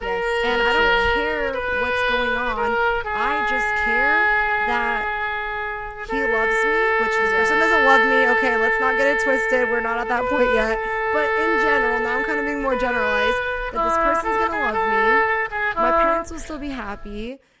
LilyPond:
\new Staff \with { instrumentName = "oboe" } { \time 4/4 \tempo 4 = 118 ais'2. b'4~ | b'4 ais'4 gis'2~ | gis'1 | a'1~ |
a'1 | b'4 a'2.~ | a'4 b'2 e'4 | a'8 gis'8 a'4. gis'8 e'4 | }